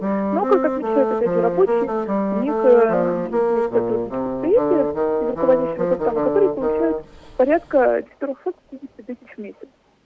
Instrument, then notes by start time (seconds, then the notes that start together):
bassoon
0.00 G3
0.40 C4
0.81 A3
1.24 F3
1.66 A#3
1.86 A3
2.06 G3
2.45 A3
2.88 F3
3.31 A#3
3.70 A#2
4.09 C3
4.55 D3
4.94 D#3
5.34 E3
5.77 F3
5.98 D#3
6.13 D3
6.60 D#3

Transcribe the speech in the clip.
Но, как отмечают, опять же, рабочие, у них э, есть сотрудники предприятия из руководящего состава, которые получают порядка 450 тысяч в месяц.